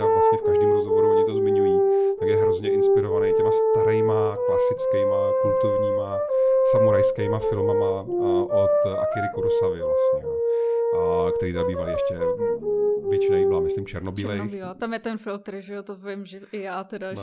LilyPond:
\new Staff \with { instrumentName = "horn" } { \time 4/4 \tempo 4 = 138 a'4 gis'4 a'4 g'4~ | g'4 a'4 g'4 a'4~ | a'2 b'4 c''4~ | c''2 d''8 c''4.~ |
c''8 ais'8 a'8 ais'4 f'4 d''8~ | d''8 dis''8 f''8 ais'4 c''4 ais'8~ | ais'2~ ais'8 b'8 cis''16 dis''16 cis''8 | b'8 ais'8 gis'4 g'2 | }